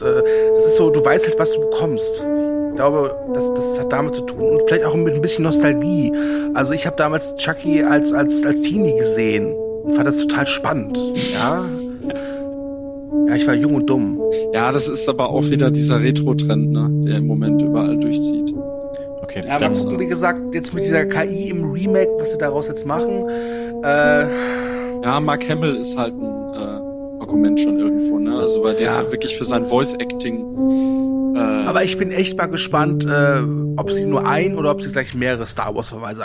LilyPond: \new Staff \with { instrumentName = "tuba" } { \time 4/4 \tempo 4 = 55 a2 d'8 cis'8 b4 | a4 d'4 cis'4 d'4 | a4 d'8 cis'8 b4 cis'4 | d'4 a4 d2 |
d'4 cis'4 b4 g4 | a4 ais4 b2 | cis'4 d'4 a4 b4 | c'4 fis4 d4 g4 | }